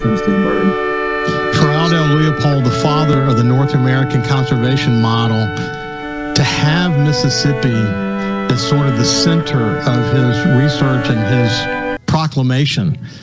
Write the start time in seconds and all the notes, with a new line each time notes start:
0.00 D4 F#4 A4 D5
2.57 A3 C#4 E5
3.42 D3 D4 F#5
6.01 D4
6.43 C#4
6.85 B3 B4
7.28 A3
7.72 G3 E5
8.56 A3 C#4 A4
9.42 D3 D4 F#5
10.31 D4
10.71 C#4
11.15 B3 B4 G5